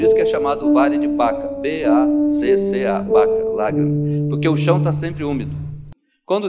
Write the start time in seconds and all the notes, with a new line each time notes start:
0.00 A3
0.61 D4
1.20 C#4
1.82 D4
2.44 G3
3.08 A3
3.69 D3